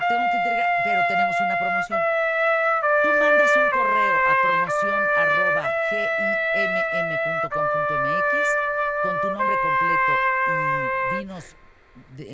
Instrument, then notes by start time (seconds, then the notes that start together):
trumpet
0.00 F5
1.90 E5
2.82 D5
3.72 C5
4.67 D5
5.62 E5
7.50 D5
9.38 C5